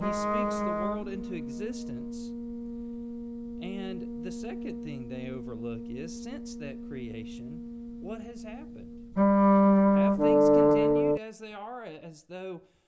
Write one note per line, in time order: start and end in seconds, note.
0.00 1.00 G#3
1.00 9.13 A#3
9.15 10.16 G3
10.16 11.17 D3